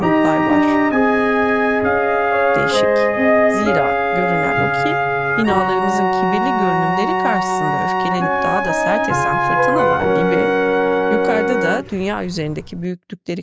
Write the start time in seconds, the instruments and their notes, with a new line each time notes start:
0.00 tuba D#4, trombone G4, horn D#5, trumpet A#5
0.47 tuba D4
0.91 tuba C4, trombone G#4, trumpet G#5
1.82 tuba C#4, trumpet F5
2.30 horn C#5
2.70 tuba G#3, horn C5, trumpet D#5
3.16 tuba C4, horn D#5
3.63 tuba C#4, horn C#5, trumpet F5
4.57 tuba C#3
5.44 tuba F#3, trombone F#4, trumpet A#5
8.19 tuba C#4, trumpet G#5
8.66 trombone D#4
9.09 tuba C#3, trombone F4
9.55 horn B4
9.77 trumpet F#5
9.99 tuba F#3, trombone C#4, horn A#4